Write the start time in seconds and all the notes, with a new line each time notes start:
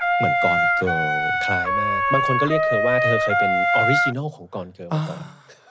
0.00 F5
0.86 F#5
1.64 C#5
2.49 D#5
3.29 F5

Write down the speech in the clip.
เหมือน Gone Girl คล้ายมาก บางคนก็เรียกเธอว่าเธอเคยเป็น original ของ Gone Girl มาก่อน